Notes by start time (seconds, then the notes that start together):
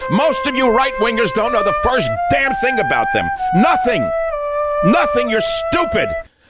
0.00 C5
1.43 D5
1.93 E5
2.16 F5
2.44 G5
3.37 F#5
3.84 E5
4.31 D5
5.26 E5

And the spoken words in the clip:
Most of you right wingers don't know the first damn thing about them. Nothing. Nothing. You're stupid.